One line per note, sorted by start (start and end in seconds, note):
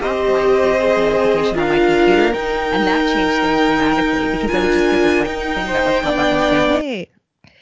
0.00 1.55 C4
0.00 0.78 G4
0.00 1.54 C5
0.00 1.57 D#5
0.78 1.54 G#4
1.54 2.32 D4
1.54 2.31 F4
1.54 5.63 A#4
1.54 2.33 F5
2.33 4.47 D#4
2.33 4.49 D#4
2.33 4.47 G5
4.47 5.26 D4
4.47 5.25 F4
4.47 5.24 G#5
5.24 6.03 D#4
5.24 6.04 D#4
5.24 6.80 G5
5.67 6.03 C5
6.03 6.81 B3
6.03 6.81 D4
6.03 6.81 D5